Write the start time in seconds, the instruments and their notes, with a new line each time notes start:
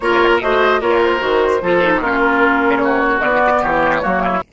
0.00 bassoon A#3, clarinet F4, oboe A#4, flute C#5
0.41 bassoon A3, clarinet F#4, oboe C5, flute D#5
0.80 bassoon A#3, clarinet F4, oboe A#4, flute C#5
1.03 flute C5
1.19 bassoon D#3, clarinet F#4
1.61 bassoon F3, clarinet F4, oboe A4
1.82 clarinet D#4
1.99 bassoon A#3, clarinet C#4, oboe F4, flute A#4
2.79 oboe F#4, flute C#5
3.21 clarinet B3, bassoon B3, flute D5
3.61 bassoon E3, oboe G4, flute C#5
4.00 bassoon F#3, clarinet A#3, oboe F#4
4.23 oboe E4